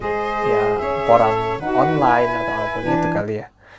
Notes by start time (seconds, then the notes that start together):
0.00 G#3 G#4 C5 D#5
0.77 C#4 C#5 E5
1.19 A4
1.59 D#4 F#4 B4 F#5
2.00 E4 G#5
2.82 E3 D4